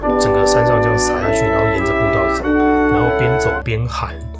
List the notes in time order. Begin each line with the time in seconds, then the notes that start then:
0.00 B3 D4 G4 D5
0.63 F#4
1.21 C#4 E4 A4 E5
1.80 G4
2.42 D4 F#4 A4 F#5
3.02 C#4 E4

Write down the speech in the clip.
整个山上这样撒下去，然后沿着步道走，然后边走边喊，